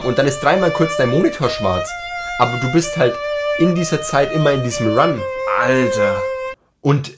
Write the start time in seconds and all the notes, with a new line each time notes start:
0.00 D5
1.42 D#5
1.87 F5
2.82 D5
3.74 D#5
4.70 D5
5.16 C5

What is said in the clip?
und dann ist dreimal kurz dein Monitor schwarz. Aber du bist halt in dieser Zeit immer in diesem Run. Alter. Und